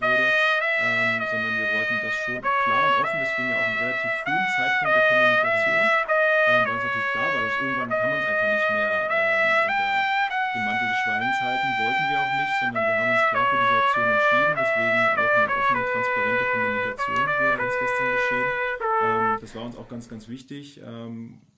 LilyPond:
\new Staff \with { instrumentName = "trumpet" } { \time 4/4 \tempo 4 = 99 dis''4 e''4 dis''2 | cis''4 e''2 fis''4 | dis''4 e''4 dis''4 cis''4~ | cis''4 dis''2 e''4 |
g''4 fis''4. g''4.~ | g''4 e''4 cis''4 d''4 | e''4 d''8 cis''8 b'2 | cis''8 d''8 b'2 a'4 | }